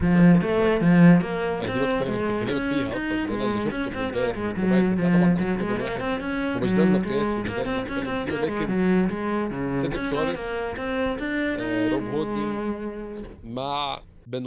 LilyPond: \new Staff \with { instrumentName = "cello" } { \time 4/4 \tempo 4 = 145 f4 a4 f4 ais4 | c'4 gis4 cis'4 dis'4 | gis4 cis'8 c'8 ais8 gis8 fis4 | f4 fis8 gis8 ais8 c'8 cis'4 |
fis4 gis4 ais8 c'8 cis'8 c'8 | ais8 gis8 fis4 gis4 cis4 | cis'8 c'8 ais4 c'4 d'4 | dis'4 gis2. | }